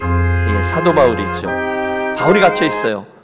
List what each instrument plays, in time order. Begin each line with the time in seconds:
0.00 tuba F2, trombone F4, trumpet G#4 C5
0.71 tuba F3
1.43 tuba C4, trombone D#4, trumpet G4 G5
2.17 tuba G#3, trumpet C5 F5
2.51 trumpet G5
2.70 trumpet G#5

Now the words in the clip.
예, 사도 바울이 있죠. 바울이 갇혀 있어요.